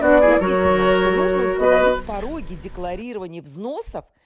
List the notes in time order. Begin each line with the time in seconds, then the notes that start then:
0.00 B3 D4 F#4 D5
0.20 E4 G#4
0.39 F#3 F#4 A#4 C#5
1.57 B3 B4 D#5